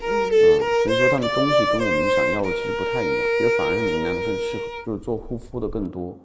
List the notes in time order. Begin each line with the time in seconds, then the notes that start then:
0.00 A#4
0.30 A4
0.60 A#4
0.88 C5
1.22 D5
1.79 C5
2.44 A#4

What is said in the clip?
嗯啊，所以说他们东西跟我们想要的其实不太一样，其实反而是云南的更适合，就是做护肤的更多。